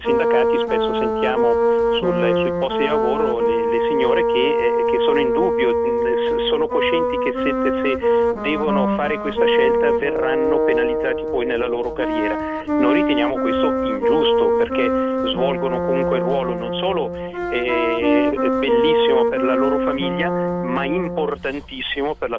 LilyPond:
\new Staff \with { instrumentName = "bassoon" } { \time 4/4 \tempo 4 = 90 ais4 a4 ais4 f4 | a4 ais2.~ | ais2 b4 c'4 | ais8 gis8 g8 gis8 ais4 dis4~ |
dis2 dis'4 d'4 | c'4 ais4 c'4 f4~ | f2 f'8 e'8 d'8 c'8 | ais4 c'4 f2 | }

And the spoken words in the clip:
sindacati spesso sentiamo sul- sui posti di lavoro le, le signore che, eh, che sono in dubbio, s- sono coscienti che se, se devono fare questa scelta verranno penalizzati poi nella loro carriera. Noi riteniamo questo ingiusto perché svolgono comunque il ruolo non solo eh, bellissimo per la loro famiglia, ma importantissimo per la